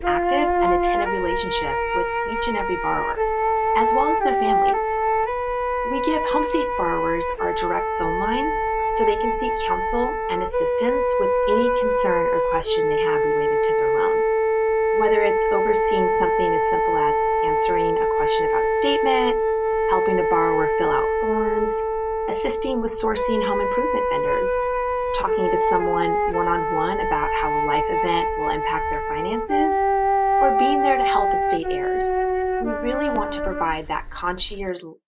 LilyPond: \new Staff \with { instrumentName = "flute" } { \time 4/4 \tempo 4 = 57 f'4 ais'2 a'4 | g'8 a'8 b'2 a'4~ | a'2 b'2 | a'1~ |
a'1~ | a'2 b'2 | a'8 gis'8 a'2. | g'2 fis'4 d'4 | }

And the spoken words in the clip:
active and attentive relationship with each and every borrower, as well as their families. We give HomeSafe borrowers our direct phone lines so they can seek counsel and assistance with any concern or question they have related to their loan. Whether it's overseeing something as simple as answering a question about a statement, helping a borrower fill out forms, assisting with sourcing home improvement vendors, talking to someone one on one about how a life event will impact their finances, or being there to help estate heirs. We really want to provide that concierge